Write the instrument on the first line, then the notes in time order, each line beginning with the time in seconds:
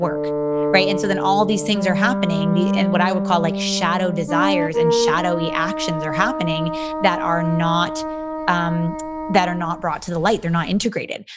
bassoon
0.00 D3
1.71 G3
4.26 D4
4.73 A#3
5.14 D#4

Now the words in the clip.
work right? And so then all these things are happening the, and what i would call like shadow desires and shadowy actions are happening that are not um that are not brought to the light. They're not integrated.